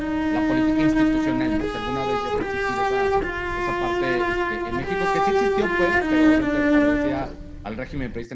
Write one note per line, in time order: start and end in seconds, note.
0.00 1.60 D#4
1.60 2.40 G#4
2.41 3.21 G4
3.22 4.82 F4
4.83 5.62 G4
5.62 6.01 F4
6.01 6.41 D#4
6.41 7.21 D4